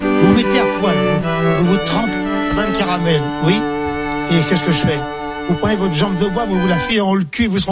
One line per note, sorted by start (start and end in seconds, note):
0.00 0.81 G3
0.00 0.40 B3
0.00 0.39 D4
0.00 0.40 G4
0.39 1.22 D4
0.39 0.80 G4
0.39 0.79 B4
0.79 1.21 F#3
0.79 1.21 A4
0.79 1.20 D5
1.21 1.61 E3
1.21 1.64 G4
1.21 1.42 B4
1.21 1.64 E5
1.43 1.63 C#5
1.62 1.82 D3
1.62 1.86 A4
1.62 2.04 D5
1.62 2.24 F#5
1.82 2.02 E3
1.82 2.05 C#4
2.04 2.24 F#3
2.04 2.65 D4
2.04 6.52 A4
2.24 2.44 G3
2.24 2.84 E5
2.44 2.82 A3
2.65 2.84 C#4
2.82 6.08 D3
2.82 6.92 D4
2.82 6.52 F#5
6.11 6.52 D4
6.52 6.93 B3
6.52 6.93 B4
6.52 6.93 G5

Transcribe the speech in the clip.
Vous vous mettez à poil, vous vous, trempez dans un bain de caramel, oui Et qu'est-ce que je fais? Vous prenez votre jambe de bois, vous vous la filez en le cul, vous serez